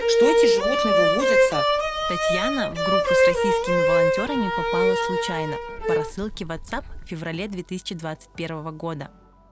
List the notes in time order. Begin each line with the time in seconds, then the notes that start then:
0.00 A#4
0.60 D5
1.20 C5
1.52 D5
1.80 D#5
2.76 D5
3.05 C5
3.35 A#4
3.65 C5
4.26 A#4
5.79 A4